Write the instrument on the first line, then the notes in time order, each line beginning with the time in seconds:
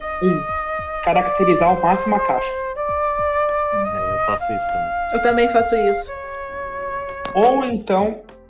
flute
0.00 D#5
1.11 D5
1.67 C5
2.75 D5
3.84 D#5
4.39 F5
6.07 C#5